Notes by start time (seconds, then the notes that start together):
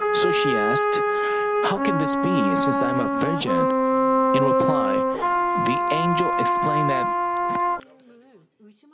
0.00 G#4
1.75 C#4
3.44 C4
5.21 F4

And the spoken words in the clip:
So she asked, How can this be since I'm a virgin? In reply, the angel explained that